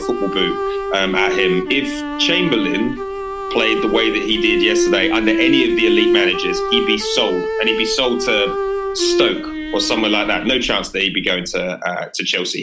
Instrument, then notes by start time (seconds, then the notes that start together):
viola
0.00 G4
1.00 F#4
1.65 D4
2.96 G4
4.34 F4
5.00 E4
5.67 F4
6.31 G4
6.99 A4
8.01 G4
8.98 F4
9.32 D#4